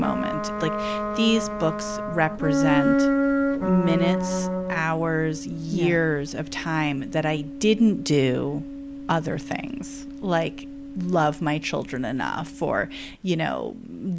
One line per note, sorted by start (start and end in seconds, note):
0.00 2.38 G#3
2.38 3.58 C#4
3.60 4.79 F#3
4.79 13.15 C#4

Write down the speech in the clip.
moment. Like these books represent minutes, hours, years yeah. of time that I didn't do other things like love my children enough or, you know,